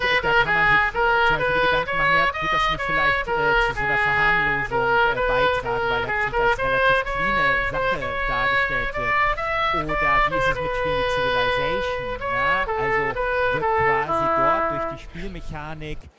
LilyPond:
\new Staff \with { instrumentName = "oboe" } { \time 4/4 \tempo 4 = 128 b'8 ais'8 gis'4 ais'4 b'4 | cis''4 dis''4 cis''4 ais'4 | gis'2 ais'4 b'4 | ais'4 gis'8 ais'8 c''4 cis''4~ |
cis''8 c''8 cis''2 d''4 | e''4 d''4 c''8 b'4.~ | b'2 cis''4 a'4 | b'4 a'4 e'2 | }